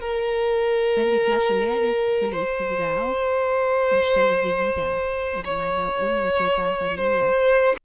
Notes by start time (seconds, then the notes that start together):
0.00 A#4
2.32 C5
5.44 C#5
6.97 C5